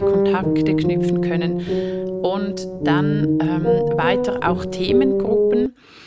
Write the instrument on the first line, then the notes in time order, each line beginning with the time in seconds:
tuba
0.00 G3
0.42 D#3
0.83 F3
1.67 F#3
2.80 D3
3.19 D#3
3.64 A#3
4.01 B3
4.46 F#3
4.88 G3
5.26 G#3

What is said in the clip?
Kontakte knüpfen können. Und dann ähm, weiter auch Themengruppen.